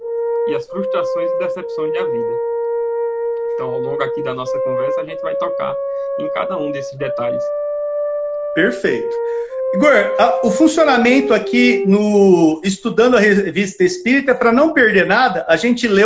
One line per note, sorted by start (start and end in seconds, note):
0.00 0.63 A#4
0.68 1.59 C5
1.59 4.42 A#4
4.42 5.06 C5
5.07 6.97 C#5
6.98 8.87 D5
8.87 9.49 A#4
9.49 10.75 C5
10.76 11.07 A#4
11.07 11.38 G#4
11.39 12.02 G4